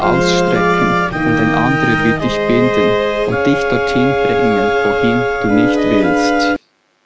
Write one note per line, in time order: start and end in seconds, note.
0.00 1.10 F3
0.00 1.09 G#3
0.00 0.55 C5
0.00 1.10 F5
0.55 1.09 D5
1.11 2.20 D#3
1.11 1.64 A#3
1.11 2.20 D#5
1.11 2.17 G5
1.64 2.18 A#4
2.17 3.27 G#3
2.17 6.54 G#4
2.17 3.29 C5
2.17 3.26 D#5
3.27 5.46 C#4
3.27 5.47 C#5
3.27 5.76 F5
5.47 6.56 D4
5.47 6.56 B4
5.76 6.02 D#5
6.02 6.56 F5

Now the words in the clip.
ausstrecken und ein anderer wird dich binden und dich dorthin bringen, wohin du nicht willst.